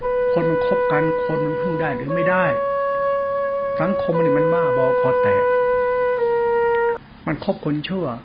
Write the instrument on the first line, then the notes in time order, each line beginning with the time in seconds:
horn
0.00 B4
2.07 C#5
4.13 B4
6.18 A#4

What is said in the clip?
คนมันคบกันคนมันพึ่งได้หรือไม่ได้สังคมมันมันบ้าบอคอแตกมันคบคนเชั่ว